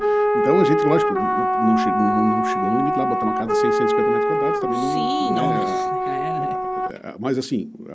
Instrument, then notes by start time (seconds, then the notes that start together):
trombone
0.00 G#4
1.14 F#4
3.48 G#4
4.61 F#4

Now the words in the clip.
Então, a gente, lógico, não, não, não, não chegou a um limite lá, botar uma casa de 100, 150 metros quadrados também não... Sim, né? não... É, né? Mas, assim,